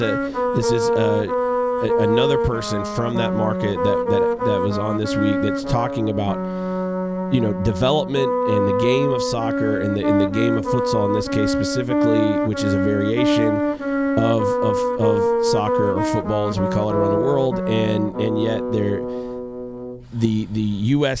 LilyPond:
\new Staff \with { instrumentName = "bassoon" } { \time 4/4 \tempo 4 = 96 cis'8 b8 ais4 b4 ais4 | gis4 fis4 b8 ais8 b8 gis8 | cis'4 cis4 fis2~ | fis4 b2 cis'4 |
d'8 cis'8 b4 cis'4 d'4 | cis'4 d'4 cis'4 b4 | ais4 b8 dis'8 gis8 fis8 e4 | fis4 b,2. | }